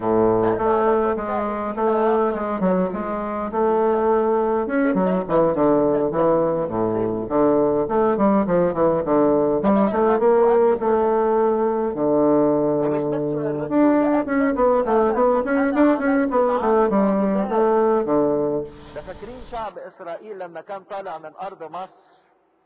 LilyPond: \new Staff \with { instrumentName = "bassoon" } { \time 4/4 \tempo 4 = 103 a,4 a4 gis4 a4 | gis8 fis8 gis4 a2 | cis'8 fis8 e8 d4 e4 a,8~ | a,8 d4 a8 g8 f8 e8 d8~ |
d8 g8 a8 ais4 a4.~ | a8 d2. d'8~ | d'8 cis'8 b8 a8 b8 cis'8 d'8 cis'8 | b8 a8 g4 a4 d4 | }